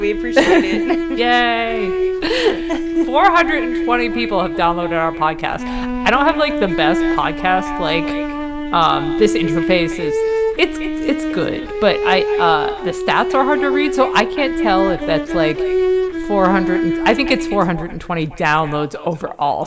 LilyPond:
\new Staff \with { instrumentName = "viola" } { \time 4/4 \tempo 4 = 108 e'2. fis'4 | e'1~ | e'2 b4 d'4 | e'4 d'2. |
e'2 a'4 dis'4~ | dis'4 gis'2 fis'4~ | fis'2 e'4 d'8 e'8 | fis'4 e'2. | }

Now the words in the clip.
We appreciate it. Yay! 420 people have downloaded our podcast. I don't have like the best podcast. Like, um, this interface is it's it's good, but I uh, the stats are hard to read, so I can't tell if that's like 400. And, I think it's 420 downloads overall.